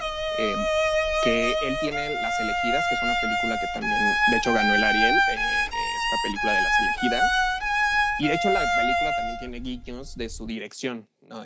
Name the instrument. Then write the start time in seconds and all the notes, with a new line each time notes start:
violin
0.00 D#5
1.91 F5
3.81 G#5
4.43 G5
5.36 G#5
5.71 A#5
6.35 G#5
6.97 F#5
7.60 G#5
8.22 F5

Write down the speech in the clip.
eh, que él tiene Las Elegidas, que es una película que también, de hecho, ganó el Ariel, eh, eh, esta película de Las Elegidas. Y de hecho la película también tiene guiños de su dirección, ¿no?